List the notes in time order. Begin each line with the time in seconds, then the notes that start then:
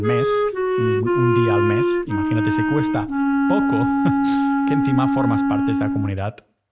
0.00 G#4
0.52 F#4
1.03 F4
2.05 D#4
3.06 C#4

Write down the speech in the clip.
mes, un, un día al mes. Imagínate si cuesta poco que encima formas parte de esta comunidad